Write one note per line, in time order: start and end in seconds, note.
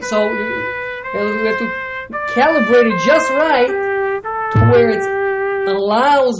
0.01 1.03 B4
1.03 2.09 C5
2.12 2.89 D5
2.89 3.42 C5
3.42 3.68 B4
3.68 4.20 G4
4.23 4.74 A4
4.74 5.79 G4